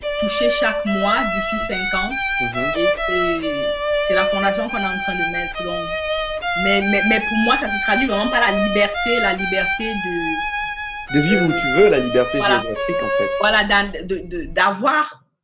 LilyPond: \new Staff \with { instrumentName = "violin" } { \time 4/4 \tempo 4 = 141 d''2 e''2 | fis''4 g''4 e''8 d''8 e''4 | d''2. g''4~ | g''4 dis''2 f''4 |
g''4 gis''4 g''4 dis''4~ | dis''4 f''4 g''4 gis''4~ | gis''2 fis''4 f''4 | dis''2 cis''2 | }